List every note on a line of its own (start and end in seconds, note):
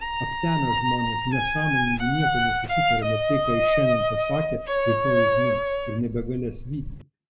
0.00 1.32 A#5
1.32 1.98 G#5
1.99 2.65 F#5
2.68 3.02 F5
3.02 4.66 D#5
4.66 5.99 C#5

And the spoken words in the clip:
Aptemę žmonės, nesąmoningi nieko nesusitarė, nes tai, ką iš šiandien pasakė, rytoj užmirš ir nebegalės vykdyti.